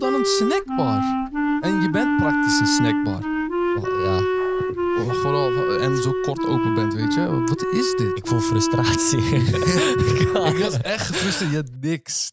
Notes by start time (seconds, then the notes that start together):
0.00 G4
0.65 C4
1.31 D4
1.60 D#4
1.91 D4
3.18 D#4
3.48 F4
3.81 F#4
4.73 F4
5.05 F#4
6.33 E4
6.97 D4
7.27 E4
7.55 F#4
8.24 E4
9.49 F#4